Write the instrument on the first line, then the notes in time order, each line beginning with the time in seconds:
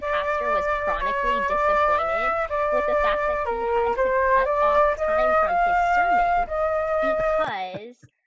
flute
0.01 D5
1.00 C#5
1.48 D5
1.97 E5
2.49 D5
3.45 A#4
3.96 C5
4.45 D5
4.97 D#5
5.47 F5
6.47 D#5